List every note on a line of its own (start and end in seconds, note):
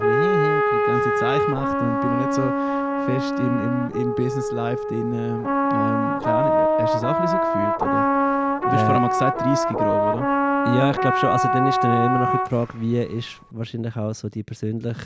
0.00 1.56 G#4
1.58 3.91 C#4
3.91 5.44 G#4
5.44 6.22 C#4
6.24 7.01 D#4
7.01 7.79 E4
7.83 8.61 C#4
8.61 9.35 F#4
9.35 9.74 E4
9.77 10.16 D#4
10.17 10.94 C#4
10.95 12.51 F#4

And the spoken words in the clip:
ein bisschen, ein bisschen ganze Zeich macht und bin noch nicht so fest im, im, im Business Life drin. Ähm, keine Ahnung, hast du das auch ein bisschen so gefühlt, oder? Du hast äh, vorhin mal gesagt, 30 grob, oder? Ja, ich glaube schon. Also dann ist dann immer noch die Frage, wie ist wahrscheinlich auch so die persönliche